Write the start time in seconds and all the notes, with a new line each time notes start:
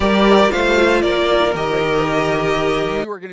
0.00 G3 G4 A#4 D5
0.50 A3 F4 C5 F5
1.01 A#3 A#4 D5
1.54 D#3 G4 D#5